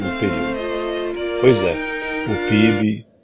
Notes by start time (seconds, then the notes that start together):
0.00 A3 C4 C5 F5
0.54 F4 D#5
1.13 A#3 A#4 D5
1.70 D#4 G5
2.26 D4 F4 F5